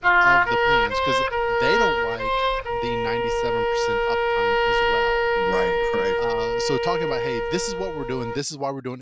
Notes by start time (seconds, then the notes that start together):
0.02 F4
0.45 A#4
0.89 C5
1.31 A#4
2.18 C5
2.65 A#4